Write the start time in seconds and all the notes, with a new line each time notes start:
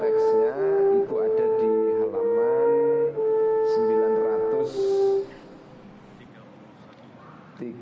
0.00 A4
0.55 G4
1.08 A4
2.12 A#4
3.13 A4
4.74 G4